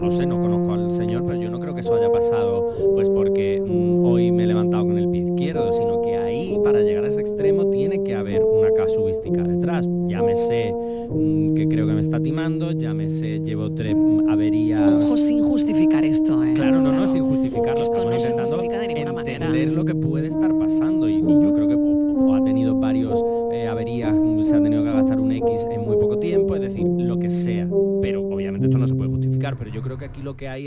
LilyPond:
\new Staff \with { instrumentName = "tuba" } { \time 4/4 \tempo 4 = 65 f2 ais4 g4 | f2 ais4 gis4 | g4 a4 f4 ais4 | dis2. dis'4 |
d'4 dis'4 c'4 ais4~ | ais4 dis4 dis'4 d'4 | c'4 ais4 dis'8 d'8 c'8 ais8 | gis8 g8 f4 g4 c4 | }